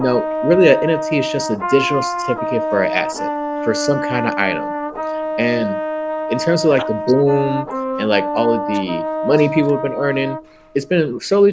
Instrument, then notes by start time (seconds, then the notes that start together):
trombone
0.00 D#4
1.60 F4
2.36 D#4
3.16 D4
4.96 D#4
7.26 D4
7.70 C4
8.08 D4
8.86 D#4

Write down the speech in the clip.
know, really an NFT is just a digital certificate for an asset, for some kind of item. And in terms of like the boom and like all of the money people have been earning, it's been solely